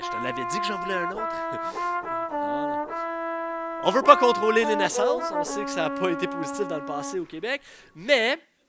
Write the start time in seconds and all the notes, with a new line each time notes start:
0.00 F4
1.17 E4
1.75 F4
2.04 E4
2.31 D4
2.88 E4
4.04 F4
4.61 D4
4.93 B3
5.18 E4
5.32 D4
5.47 C#4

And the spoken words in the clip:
Je te l'avais dit que j'en voulais un autre. non. On ne veut pas contrôler les naissances. On sait que ça n'a pas été positif dans le passé au Québec. Mais